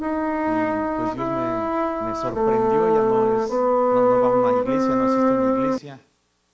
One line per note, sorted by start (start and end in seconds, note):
0.00 1.15 D#4
1.17 2.32 E4
2.34 3.49 A3
3.49 4.64 B3
4.64 5.78 C4